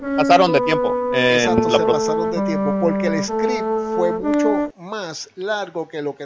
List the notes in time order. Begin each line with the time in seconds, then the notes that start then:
0.00 C#4
0.44 B3
1.42 A3
2.34 G3
3.26 A3
4.21 D4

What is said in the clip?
pasaron de tiempo. Exacto, se pasaron de tiempo porque el script fue mucho más largo que lo que